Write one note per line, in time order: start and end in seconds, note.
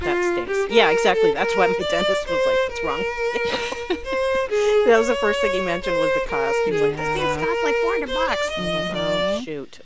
0.01 0.45 F4
0.47 0.69 G4
0.69 1.13 A#4
1.13 1.35 A4
1.36 1.80 A#4
1.80 2.24 D5
2.26 2.69 C5
2.69 4.03 A#4
4.04 4.48 C5
4.49 4.93 G#4
4.93 5.82 C#5
5.82 6.26 C5
6.28 6.71 A#4
6.71 6.93 G#4
6.97 7.18 A#4
7.18 7.37 B4
7.37 8.04 A#4
8.07 8.28 C5
8.28 8.49 D5
8.49 8.94 D#5
8.94 9.39 D5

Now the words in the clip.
That stinks. Yeah, exactly. That's why my dentist was like, what's wrong with you? that was the first thing he mentioned was the cost. He was like, this thing's Yeah. Mm-hmm. cost like 400 bucks. I was like, oh, shoot.